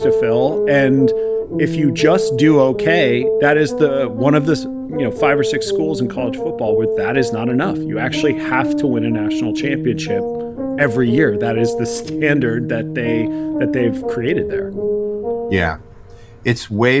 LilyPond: \new Staff \with { instrumentName = "tuba" } { \time 4/4 \tempo 4 = 122 a4 gis4 a4 e4 | a4. gis4 a4 b8~ | b8 c'4. b8 a4 g8~ | g8 c'8 ais8 a4 ais4 dis8~ |
dis8 dis'4 d'4 dis'4 dis8~ | dis8 ais4 c'8 ais8 gis4 ais8~ | ais8 dis2 dis'4 d'8 | c'8 ais8 gis8 g8 gis4 ais4 | }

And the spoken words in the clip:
to fill, and if you just do okay, that is the one of the you know five or six schools in college football where that is not enough. You actually have to win a national championship every year. That is the standard that they that they've created there. Yeah. It's way